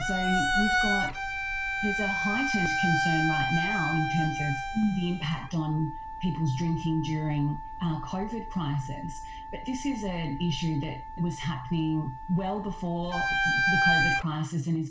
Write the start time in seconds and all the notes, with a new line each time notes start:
0.00 F#5
1.14 G5
5.50 A5
13.11 G5